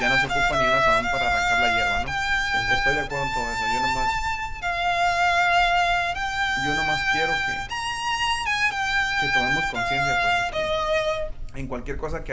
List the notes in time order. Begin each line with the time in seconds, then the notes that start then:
0.00 G5
0.29 F5
0.52 E5
1.03 F5
2.07 G5
3.09 A5
4.61 F5
6.14 G5
7.69 A#5
8.45 G#5
8.71 G5
9.74 F5
10.52 D#5